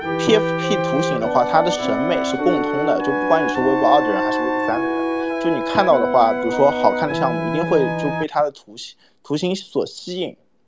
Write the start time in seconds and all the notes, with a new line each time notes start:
0.00 E3 G4 B4 G5
0.61 C5
1.20 B3 D4 D5 F#5
1.77 C4 E4
2.37 D4 F#4 A4
2.97 B4 G#5
3.53 D#4 C5 A5
4.71 E4 B4 G#5
5.29 E4
5.88 B3 F#5
6.50 D#4
7.07 E3 E4 G#5
7.68 D#4